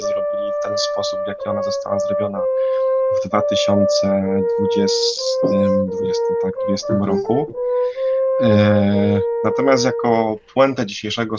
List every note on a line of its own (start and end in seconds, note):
0.00 1.38 D5
1.38 1.85 C#5
1.87 2.34 D5
2.34 3.28 C5
3.30 4.22 D5
4.22 5.16 A#4
5.17 5.87 C5
5.87 6.55 A#4
6.55 6.78 C5
6.81 7.05 D5
7.06 7.24 G4
7.24 7.48 A4
7.53 7.94 B4
7.94 8.88 C5
8.91 10.32 A#4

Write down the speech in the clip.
zrobili w ten sposób, w jaki ona została zrobiona w 2020, 20, tak, 20 mhm. roku. Natomiast jako puentę dzisiejszego